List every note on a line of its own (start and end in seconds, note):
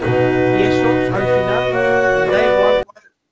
0.00 1.14 B2
0.00 1.13 D#4
0.00 1.14 F#4
0.00 1.13 B4
1.14 1.71 B3
1.14 2.83 F#4
1.14 1.72 B4
1.14 1.74 D#5
1.71 2.27 A#3
1.71 2.27 C#5
1.71 2.27 F#5
2.27 2.83 B3
2.27 2.83 B4
2.27 2.83 D5